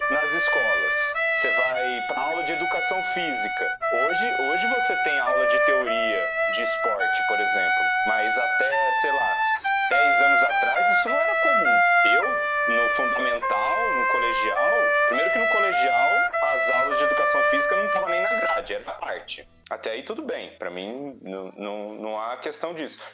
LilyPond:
\new Staff \with { instrumentName = "trumpet" } { \time 4/4 \tempo 4 = 103 d''2 e''4 fis''4~ | fis''2~ fis''8 e''8 fis''4~ | fis''4 d''4 e''2 | fis''2. a''4~ |
a''8 g''8 f''4 g''8 f''8 e''4 | f''4 d''2 c''4~ | c''4 d''4 e''4 f''4 | e''4 d''2 e''4 | }